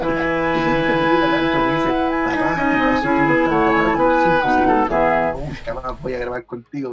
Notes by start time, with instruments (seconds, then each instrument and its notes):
0.00 bassoon E3, clarinet E4, oboe B4, flute G#5
1.40 bassoon E4
1.86 flute F#5
2.09 flute G#5
2.34 bassoon D#4
2.56 bassoon C#4, clarinet D#4, oboe D#5
2.78 bassoon C4
3.01 bassoon C#4, clarinet E4, oboe G#4
3.25 bassoon B3
3.48 bassoon A3, oboe C#5, flute F#5
3.70 flute G#5
3.86 flute A5
3.95 bassoon B3, oboe B4, flute G#5
4.40 bassoon B2, clarinet D#4, flute F#5
4.67 oboe A4
4.88 bassoon E3, clarinet B3, oboe G#4, flute E5